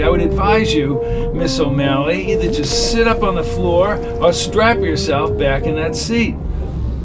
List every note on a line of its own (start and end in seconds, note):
0.01 0.43 G3
0.43 0.88 A3
0.90 1.35 A#3
1.36 1.79 C4
1.79 2.23 D4
2.23 2.68 A3
2.69 4.70 A#3
4.72 5.13 G3
5.13 5.58 G#3
5.60 6.03 A#3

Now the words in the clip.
I would advise you, Miss O'Malley, either to sit up on the floor or strap yourself back in that seat.